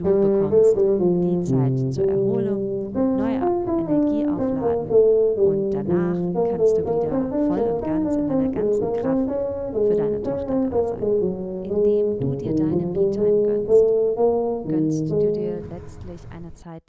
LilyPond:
\new Staff \with { instrumentName = "tuba" } { \time 4/4 \tempo 4 = 123 g4 a8 g8 f4 c4 | g2 c'4 f'8 e'8 | d'4 c'8 ais8 a4 g4 | f4 ais8 a8 ais8 c'8 d'8 ais8 |
dis'8 d'8 c'8 gis8 ais8 c'8 cis'4 | gis4 cis'8 c'8 ais8 gis8 fis4 | gis4 cis8 dis8 f8 g8 gis4 | a4 ais4 dis4 gis4 | }